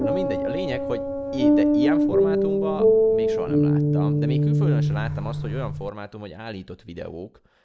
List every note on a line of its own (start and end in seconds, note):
0.00 1.39 C#4
1.39 2.08 D4
2.11 2.77 G3
2.77 3.47 A3
3.47 4.86 D3